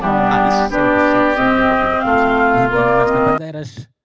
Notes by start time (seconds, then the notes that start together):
0.00 G3 B3 D4 G4
0.69 B3 D4 G4 D5
1.36 C4 D#5
2.00 A3 F4 F5
2.70 A#3 D5
3.04 C4 D#5